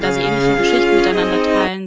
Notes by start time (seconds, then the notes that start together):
0.00 C#3 C#4 G#4 F5
0.57 C#4 F4
1.12 C4 D#4 D#5